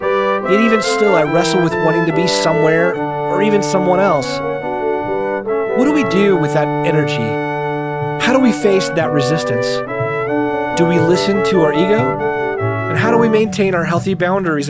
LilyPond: <<
  \new Staff \with { instrumentName = "trumpet" } { \time 4/4 \tempo 4 = 143 d''4 e''4 f''4 g''4 | a''4 e''2 fis''4~ | fis''1~ | fis''4 e''2 fis''4~ |
fis''1~ | fis''4. d''2 e''8~ | e''8 fis''2 e''4 d''8 | e''4 fis''4 e''4 d''4 | }
  \new Staff \with { instrumentName = "horn" } { \time 4/4 b'4 c''2 ais'4 | a'4 b'4 a'2~ | a'2 cis''4 fis'4 | b'4 a'2.~ |
a'1 | b'8 cis''4 b'2 a'8~ | a'4. b'4. a'4~ | a'8 b'8 a'8 g'4 fis'4. | }
  \new Staff \with { instrumentName = "trombone" } { \time 4/4 g'2 c'8 d'8 e'4~ | e'4 d'4. cis'8 d'4~ | d'2 cis'4 d'4~ | d'4 cis'8 b8 cis'4 d'4~ |
d'1~ | d'8 cis'4 fis'4 g'4 e'8~ | e'8 d'2~ d'8 cis'8 d'8~ | d'2 cis'4 a4 | }
  \new Staff \with { instrumentName = "tuba" } { \time 4/4 g4 c'8 b8 a4 e4 | f4 g4 a4 d4~ | d4 d'8 cis'8 b8 ais8 b8 a8 | g4 a8 g8 fis8 e8 d4~ |
d2.~ d8 d'8~ | d'8 ais4 b2 cis'8~ | cis'8 d'8 cis'8 b8 a8 g8 a8 fis8~ | fis8 g8 a4 a,4 d4 | }
>>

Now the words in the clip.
Yet, even still, I wrestle with wanting to be somewhere or even someone else. What do we do with that energy? How do we face that resistance? Do we listen to our ego? And how do we maintain our healthy boundaries